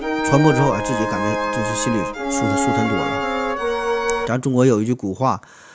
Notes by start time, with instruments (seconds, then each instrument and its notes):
0.00 bassoon D#4, saxophone D#4, flute A#4, violin G5
0.71 bassoon G#3, flute C5, violin G#5
2.13 saxophone C#4, bassoon C#4, flute G#4, violin F5
2.84 saxophone G#4, flute C#5
3.20 bassoon C4
3.56 bassoon A#3, saxophone A#4, violin F#5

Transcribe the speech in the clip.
传播之后啊，自己感觉就是心里舒坦舒坦多了。咱中国有一句古话，